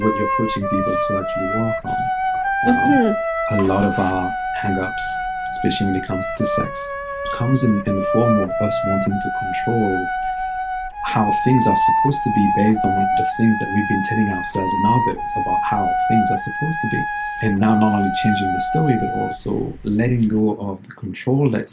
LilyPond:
\new Staff \with { instrumentName = "flute" } { \time 4/4 \tempo 4 = 99 c''4 d''4 e''4 fis''4 | g''4 e''4 fis''2~ | fis''2 e''8 d''8 cis''4~ | cis''4 d''4 e''4 fis''4~ |
fis''2 gis''4 a''4 | gis''4 fis''4 gis''2 | ais''4 gis''4 fis''4 gis''4~ | gis''4 fis''2. | }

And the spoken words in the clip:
what you're coaching people to actually work on. Um, mm-hmm. A lot of our hang-ups, especially when it comes to sex, comes in, in the form of us wanting to control how things are supposed to be based on the things that we've been telling ourselves and others about how things are supposed to be. And now, not only changing the story, but also letting go of the control that